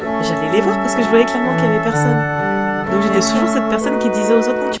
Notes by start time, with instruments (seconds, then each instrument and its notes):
0.00 double bass A3, trombone C#4, trumpet A4, clarinet E5
0.48 double bass G3
0.98 double bass F#3
1.46 double bass E3
1.90 double bass D3, trombone D4, clarinet F#5
2.38 double bass G3
2.85 double bass A3, trombone C#4, clarinet E5
3.81 trombone D#4, trumpet F#4, clarinet B4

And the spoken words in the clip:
mais j'allais les voir parce que je voyais clairement qu'il y avait personne. Donc j'étais toujours cette personne qui disait aux autres, non, tu